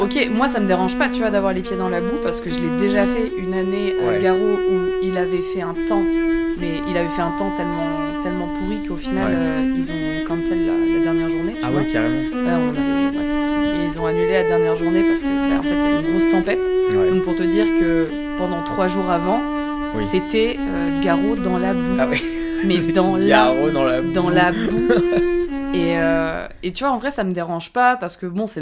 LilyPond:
\new Staff \with { instrumentName = "viola" } { \time 4/4 \tempo 4 = 73 b2 ais4 b4 | fis'2. e'4 | d'2. c'4 | dis'8 e'4. dis'4 b8 cis'8 |
d'4 a'4 e'8 cis'8 d'8 e'8 | fis'4 e'4 d'2~ | d'4 cis'4 b4 e'4~ | e'2 f'4 cis'4 | }